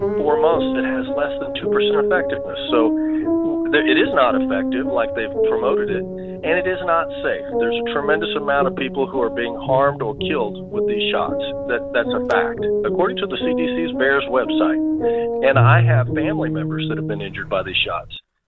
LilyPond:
\new Staff \with { instrumentName = "tuba" } { \time 4/4 \tempo 4 = 112 gis8 ais8 c'4 cis'4 gis4 | cis'4 dis'4 e'4 dis'8 cis'8 | c'4 cis'4 a8 gis8 fis4 | cis'2 ais4 gis4 |
fis4 cis'4 cis4 fis4 | gis4 cis'4. b8 ais8 gis8 | fis4 b4 cis'4 dis'4 | ais4 ais,4 dis2 | }